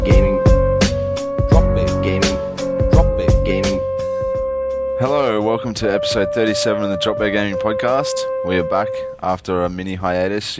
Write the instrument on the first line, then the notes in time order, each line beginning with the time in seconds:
horn
0.00 C5
0.85 C#5
2.57 C5
5.80 D5
7.50 C5